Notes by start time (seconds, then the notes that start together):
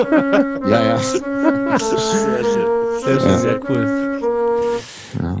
0.02 C#4
0.60 C4
1.20 C#4
1.79 A3
2.41 A#3
3.01 C4
3.62 C#4
4.20 A#3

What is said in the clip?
Ja, ja. Sehr schön. Sehr schön, Ja. ja, cool. ja.